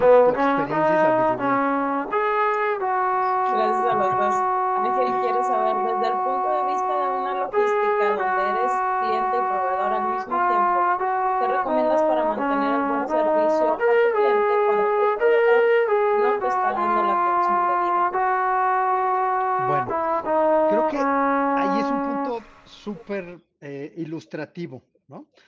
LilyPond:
\new Staff \with { instrumentName = "trombone" } { \time 4/4 \tempo 4 = 86 b8 cis'8 dis'4 cis'4 gis'4 | fis'1~ | fis'2~ fis'8. gis'4 fis'16~ | fis'2~ fis'8. f'4 fis'16~ |
fis'8. dis'4 cis'4 dis'4 ais'16~ | ais'16 gis'4. ais'4 gis'8. fis'8 | f'2 fis'2~ | fis'8 e'8 dis'4 cis'2 | }